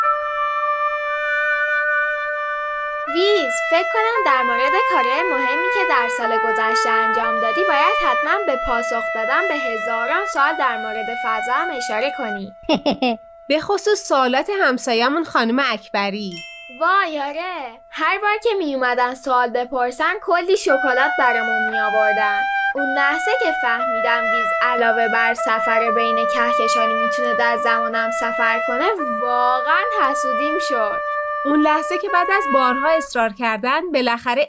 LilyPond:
\new Staff \with { instrumentName = "trumpet" } { \time 4/4 \tempo 4 = 58 d''2. e''4 | c''4 b'4 a'4 d''4 | e''2 fis''2 | e''1~ |
e''1 | fis''4 g''4 fis''4 e''4 | fis''8 e''8 d''2 e''4 | d''2. cis''4 | }